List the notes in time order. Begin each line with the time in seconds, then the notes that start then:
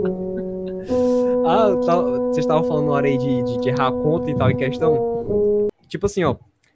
0.00 F#3
0.89 B3
4.80 A#3
5.28 G#3